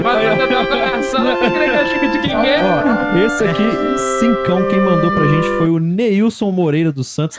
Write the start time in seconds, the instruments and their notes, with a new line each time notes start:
0.00 double bass E4, clarinet G4, horn C5, oboe G5
1.15 clarinet F4, double bass F4, oboe A5
1.71 clarinet E4
2.26 double bass B3, clarinet D4, horn D5, oboe G5
2.86 oboe F5
3.42 double bass C4, clarinet G4, oboe E5
3.97 horn C5
4.54 double bass G3, oboe D5
5.12 clarinet F4, horn B4